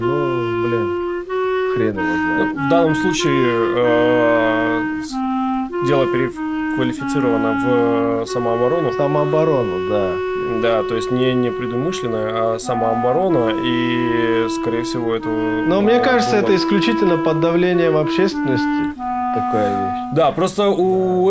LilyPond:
\new Staff \with { instrumentName = "clarinet" } { \time 4/4 \tempo 4 = 95 f'2 fis'4 dis'4 | cis'8 dis'8 f'4 dis'2 | c'4 f'4 dis'4 cis'4~ | cis'4 fis'2.~ |
fis'1 | b4 e'2. | dis'4 b4 e'2 | fis'8 e'8 d'4 b2 | }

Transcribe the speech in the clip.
ну, блин, хрен его знает. Ну, в данном случае э, дело переквалифицировано в самооборону. Самооборону, да. Да, то есть не непредумышленная, а самооборона, и, скорее всего, это... Но э, мне кажется, было... это исключительно под давлением общественности такая вещь. Да, просто у